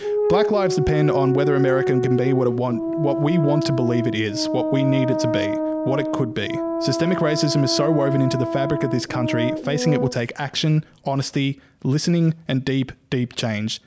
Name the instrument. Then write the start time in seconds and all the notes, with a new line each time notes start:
horn
0.00 G#4
0.51 F#4
2.68 E4
4.26 D#4
6.39 E4
9.08 D#4
9.63 B3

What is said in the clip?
Black lives depend on whether America can be what it want, what we want to believe it is, what we need it to be, what it could be. Systemic racism is so woven into the fabric of this country. Facing it will take action, honesty, listening, and deep, deep change.